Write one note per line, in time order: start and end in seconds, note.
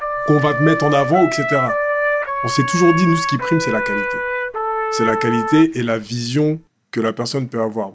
0.00 1.13 D5
1.13 1.67 E5
1.67 2.24 D5
2.25 3.39 C#5
3.39 4.52 B4
4.54 5.67 A4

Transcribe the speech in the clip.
qu'on va te mettre en avant, etc. On s'est toujours dit, nous, ce qui prime, c'est la qualité. C'est la qualité et la vision que la personne peut avoir.